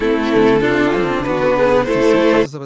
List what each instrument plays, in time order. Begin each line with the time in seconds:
0.00 cello A3, viola C4, violin E4 A4
0.60 cello D4, viola D4, violin F4
0.94 cello C4
1.23 cello B3, violin F#4 B4
1.56 violin G#4
1.83 cello A3, viola E4, violin A4 C5